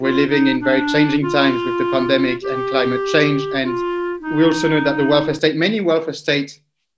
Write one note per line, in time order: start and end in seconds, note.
0.00 0.28 F4
0.28 0.58 D#4
0.58 1.18 D4
1.20 2.40 F4
2.41 3.61 G4
3.62 4.19 F4
4.19 5.39 D#4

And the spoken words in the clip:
We're living in very changing times with the pandemic and climate change, and we also know that the welfare state, many welfare state